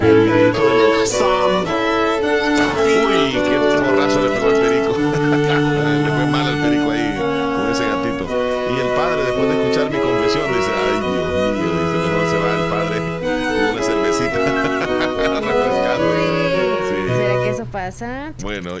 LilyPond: <<
  \new Staff \with { instrumentName = "violin" } { \time 4/4 \tempo 4 = 109 a'8 b'8 cis''4 d''4 e''4 | fis''4 e''4 d''4 e''4~ | e''4 fis''2.~ | fis''2. dis''4~ |
dis''2 e''2 | dis''4 e''2. | fis''4 e''2 dis''4 | e''8 dis''8 cis''2 dis''4 | }
  \new Staff \with { instrumentName = "violin" } { \time 4/4 e'4 a'4 b'4 a'4~ | a'4. g'8 fis'4 b'4 | a'1~ | a'4 cis''2 b'4~ |
b'4 a'4 gis'4 ais'4 | b'1~ | b'8 a'8 gis'4 fis'2 | b'2 ais'4 b'4 | }
  \new Staff \with { instrumentName = "clarinet" } { \time 4/4 cis'8 d'8 e'4 fis'4 e'4 | d'4 cis'4 d'2 | cis'4 d'2.~ | d'4 cis'2 fis'4~ |
fis'2 e'4 fis'4~ | fis'4 gis'2. | dis'4 e'4 cis'4 dis'8 cis'8 | b4 gis'4 fis'2 | }
  \new Staff \with { instrumentName = "tuba" } { \time 4/4 a,4 a4 b4 cis'4 | d'4 a4 b8 a8 g4 | a4 d2. | d'4 ais2 b4~ |
b4 c'4 cis'4 fis4 | b4 e2. | b4 cis'4 ais4 b8 ais8 | gis8 fis8 e4 fis4 b,4 | }
>>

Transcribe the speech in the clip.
el videito de los. Uy, qué porrazo le pegó al perico. le fue mal al perico ahí con ese gatito. Y el padre, después de escuchar mi confesión, dice, ay Dios mío, dice, mejor se va el padre con una cervecita refrescándose. ¿Será que eso pasa? Bueno,